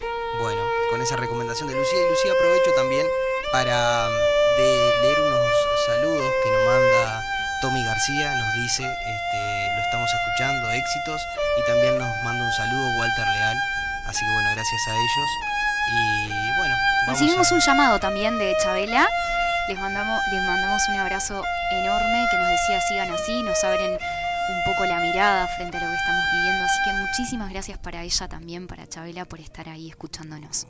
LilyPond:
\new Staff \with { instrumentName = "violin" } { \time 4/4 \tempo 4 = 70 ais'2 c''2 | d''2.~ d''16 c''8.~ | c''16 g''2 f''4.~ f''16~ | f''4~ f''16 d''8. g''2~ |
g''8 gis''8 ais''4 gis''4 g''4 | f''4 dis''4 f''4 g''4~ | g''4 f''2 dis''4 | f''2 g''2 | }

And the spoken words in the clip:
Bueno, con esa recomendación de Lucía. Y Lucía aprovecho también para mm, de leer unos saludos que nos manda Tommy García, nos dice, este, lo estamos escuchando, éxitos, y también nos manda un saludo Walter Leal, así que bueno, gracias a ellos. Y bueno, recibimos un llamado también de Chabela, les mandamos, les mandamos un abrazo enorme que nos decía sigan así, nos abren un poco la mirada frente a lo que estamos viviendo. Así que muchísimas gracias para ella también, para Chabela, por estar ahí escuchándonos.